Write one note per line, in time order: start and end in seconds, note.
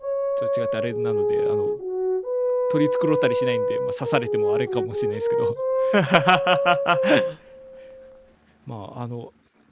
0.00 0.88 C#5
0.88 1.77 G#4
1.79 2.23 F#4
2.23 4.00 B4
4.02 4.23 A#4
4.23 4.66 G#4
4.66 4.88 F#4
4.90 5.12 G#4
5.12 5.55 A#4
5.55 6.00 C5
6.03 6.91 C#5
6.91 7.35 C5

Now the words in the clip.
と違ってあれなのであの取り繕ったりしないんで、まあ、刺されてもあれかもしれないですけど。まああの